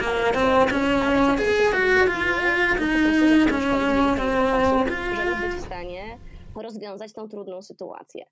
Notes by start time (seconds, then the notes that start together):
0.00 A#3
0.34 C4
0.70 C#4
1.38 G#4
1.73 F#4
2.07 F4
2.78 D#4
3.50 C#4
4.17 C4
4.89 F4